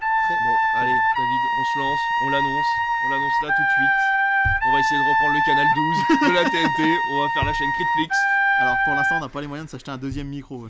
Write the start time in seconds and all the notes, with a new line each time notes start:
0.00 A5
1.14 A#5
3.47 G5
4.60 A5
5.75 A#5
8.09 G5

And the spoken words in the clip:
très. Bon, allez, David, on se lance, on l'annonce, on l'annonce là tout de suite. On va essayer de reprendre le canal 12 de la TNT, on va faire la chaîne Critflix, Alors pour l'instant, on n'a pas les moyens de s'acheter un deuxième micro,